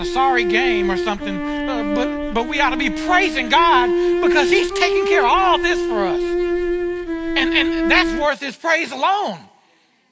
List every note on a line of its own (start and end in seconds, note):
0.00 1.16 F4
1.19 2.36 D4
2.37 3.55 D#4
3.55 4.70 F4
4.70 5.28 G4
5.29 7.06 F4
7.06 8.24 E4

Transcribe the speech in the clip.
of sorry game or something. Uh, but but we ought to be praising God because He's taking care of all this for us. And and that's worth His praise alone.